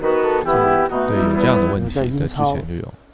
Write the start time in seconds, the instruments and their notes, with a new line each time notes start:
0.00 bassoon D#3, oboe B3, clarinet F#4, flute B4
0.22 flute A4
0.43 bassoon E3, clarinet B3, oboe E4, flute G4
0.88 bassoon B2, clarinet A3, oboe D#4, flute F#4
1.10 clarinet G3, flute E4
1.32 bassoon E2, oboe B3